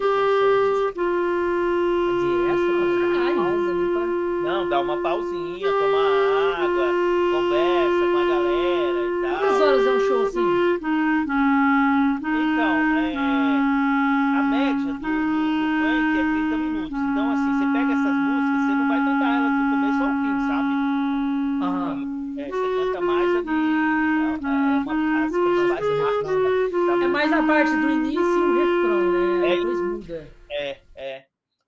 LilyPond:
\new Staff \with { instrumentName = "clarinet" } { \time 4/4 \tempo 4 = 64 g'4 f'2.~ | f'2 g'4 f'4~ | f'2 g'4 f'8 dis'8 | cis'4 dis'4 cis'2 |
dis'2 cis'2~ | cis'1 | fis'8 f'8 dis'4 cis'8 dis'8 f'8 gis'8 | fis'8 f'8 dis'4 f'2 | }